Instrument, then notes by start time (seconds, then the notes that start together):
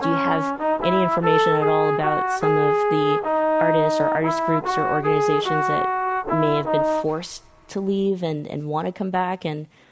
trombone
0.00 C#4
0.59 D#4
0.81 E4
1.22 A4
1.60 G#4
2.02 F#4
2.41 G#4
3.24 D#4
4.22 E4
4.64 F#4
5.03 G#4
5.44 F#4
6.29 E4
6.65 D#4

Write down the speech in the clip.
Do you have any information at all about some of the artists or artist groups or organizations that may have been forced to leave and, and want to come back and